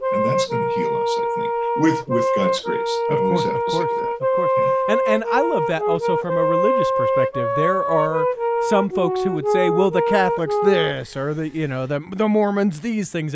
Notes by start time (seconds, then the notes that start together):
0.00 C5
0.47 A#4
2.08 C5
2.63 A#4
4.20 C5
5.21 A#4
5.75 G#4
5.98 A#4
6.26 C5
7.31 C#5
8.08 B4
8.35 A#4
8.87 F#4
9.40 G#4
9.89 A#4
10.43 G#4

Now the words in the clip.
and that's going to heal us i think with with god's grace of I course of course that. of course Yeah. and and i love that also from a religious perspective there are some folks who would say well the catholics this or the you know the the mormons these things